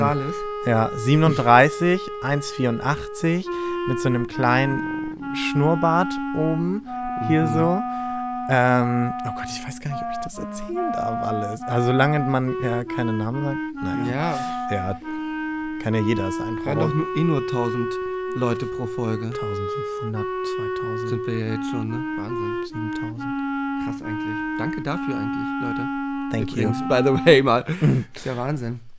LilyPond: \new Staff \with { instrumentName = "clarinet" } { \time 4/4 \tempo 4 = 70 gis'1 | f'4 dis'4 cis'2 | b2.~ b8 ais8 | gis8 ais4 b4 fis'8 e'8 dis'8 |
cis'8 b4 dis'4 e'4 fis'8~ | fis'2~ fis'8 gis'4 fis'8~ | fis'4 cis'8 dis'8 f'8 dis'8 cis'4 | dis'4 cis'2 c'4 | }